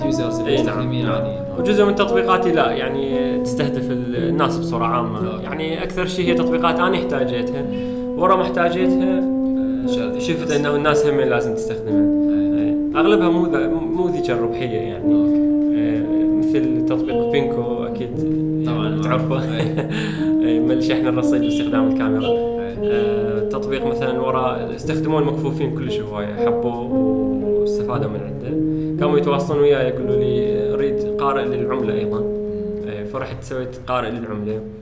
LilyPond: \new Staff \with { instrumentName = "tuba" } { \time 4/4 \tempo 4 = 58 e'8 dis'8 cis'8 b8 ais4 b4 | e4 fis4 b2~ | b8 c'4 b4 a4 d'8~ | d'8 e'4 f'4 d'4 dis'8~ |
dis'8 ais4 dis2 dis'8~ | dis'8 d'8 c'8 ais8 gis4 ais4 | dis4 gis8 ais8 c'8 gis8 cis8 dis8 | f8 cis8 gis2. | }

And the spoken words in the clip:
end users إي المستخدمين نعم، العاديين. نعم. وجزء من تطبيقاتي لا يعني تستهدف ال- الناس بصوره عامة أوكي. يعني أكثر شيء هي تطبيقات أنا احتاجيتها ورا ما احتاجيتها شفت الناس. أنه الناس هم لازم تستخدمها أي. أي. أغلبها مو مو ذيك الربحية يعني أوكي. مثل تطبيق بينكو أكيد يعني طبعاً، تعرفه أي. أي، مال شحن الرصيد باستخدام الكاميرا. آه، تطبيق مثلا ورا استخدموه المكفوفين كلش هواية حبوه واستفادوا من عنده. قاموا يتواصلون وياي يقولوا لي أريد قارئ للعملة أيضا. آه، فرحت سويت قارئ للعملة.